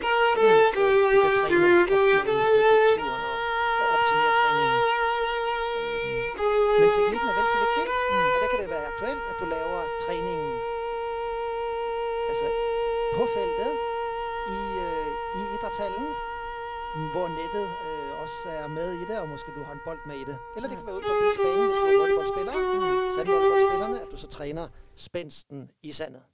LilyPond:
\new Staff \with { instrumentName = "violin" } { \time 4/4 \tempo 4 = 80 ais'8 a'8 g'4 f'8 g'8 a'4 | ais'1~ | ais'8 gis'4 ais'4 b'4 ais'8~ | ais'1~ |
ais'1~ | ais'1~ | ais'1 | gis'8 g'4. fis'4 g'4 | }